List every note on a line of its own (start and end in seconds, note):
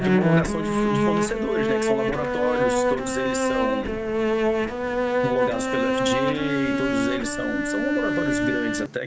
0.00 0.22 F#3
0.22 0.43 E3
0.46 1.29 G#3
1.29 2.13 A3
2.14 2.98 B3
2.98 3.83 C4
3.86 4.68 A3
4.68 5.52 B3
5.52 6.35 C4
6.35 7.20 C#4
7.22 8.86 D4